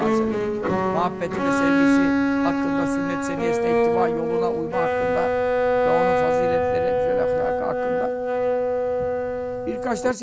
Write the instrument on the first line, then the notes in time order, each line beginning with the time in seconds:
double bass
0.00 A3
0.31 G#3
0.67 F#3
1.37 C#4
3.37 A#3
4.71 B3